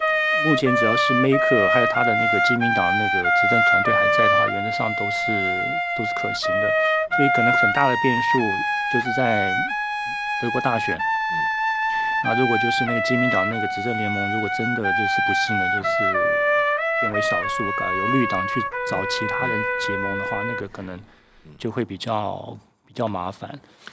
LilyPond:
\new Staff \with { instrumentName = "trumpet" } { \time 4/4 \tempo 4 = 93 dis''4 d''4 dis''4 f''4 | g''4 f''4 d''4 f''4~ | f''2 dis''4 f''4 | ais''4 gis''4 fis''4 gis''4~ |
gis''4 a''2 g''4 | e''4 fis''2 g''4 | fis''8 e''8 d''4 e''8 dis''8 cis''4~ | cis''4 b'2. | }